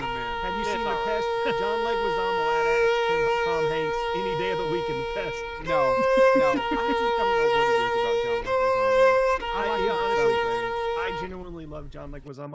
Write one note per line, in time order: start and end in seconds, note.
0.00 5.62 A#4
5.65 6.55 C5
6.55 8.43 A#4
8.45 9.39 C5
9.39 11.27 A#4